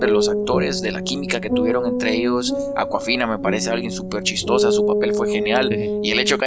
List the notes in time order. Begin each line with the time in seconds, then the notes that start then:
0.00 G#3
0.52 F#3
1.48 B3
2.47 C#4
3.43 F#3
4.46 G#3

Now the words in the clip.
de los actores, de la química que tuvieron entre ellos. Aquafina me parece alguien súper chistosa, su papel fue genial. Y el hecho que